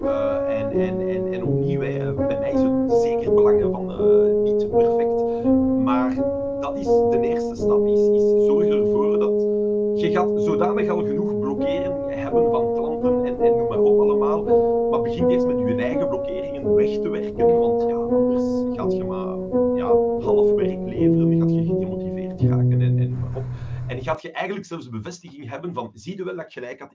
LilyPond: \new Staff \with { instrumentName = "tuba" } { \time 4/4 \tempo 4 = 83 cis'4 fis4 cis4 cis'8 c'8 | ais8 gis8 fis8 gis4 ais4 c'8~ | c'8 cis'4 ais4 gis4.~ | gis1 |
cis'4 ais4 b8 ais8 gis4 | ais4 b4 cis'4 gis4 | ais4 b4 fis4 b8 ais8 | gis8 fis8 e4 fis4 b,4 | }